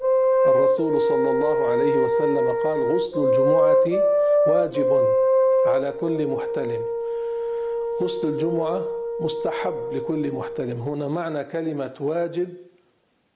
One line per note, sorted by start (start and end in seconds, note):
0.00 0.78 C5
0.78 3.11 A#4
3.12 3.90 C5
3.90 4.68 D5
4.72 5.85 C5
5.85 10.92 A#4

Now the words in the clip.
الرسول صلى الله عليه وسلم قال غسل الجمعة واجب على كل محتلم. غسل الجمعة مستحب لكل محتلم. هنا معنى كلمة واجب